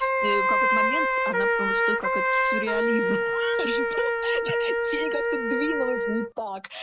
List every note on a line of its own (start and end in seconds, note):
0.00 1.33 C5
1.33 2.00 A#4
2.02 2.66 C5
2.66 6.32 A#4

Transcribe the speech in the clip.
И в какой-то момент она прям вот что какой-то сюрреализм, тень как-то двинулась не так.